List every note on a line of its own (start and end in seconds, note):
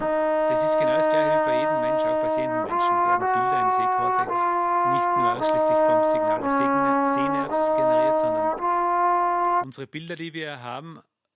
0.00 2.68 D#4
2.69 3.20 F4
3.20 4.27 F#4
4.29 5.36 F4
5.39 6.40 D#4
6.40 7.47 C#4
7.50 8.57 D#4
8.57 9.64 F4